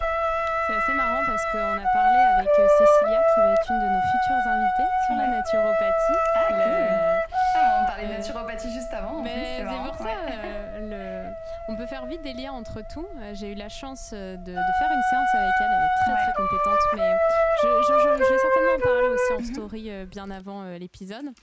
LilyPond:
\new Staff \with { instrumentName = "flute" } { \time 4/4 \tempo 4 = 99 e''2. fis''4 | d''4 e''4 fis''2~ | fis''4 e''2. | fis''4 e''2.~ |
e''1~ | e''1 | fis''2. d''4 | e''4 d''4 c''4 b'4 | }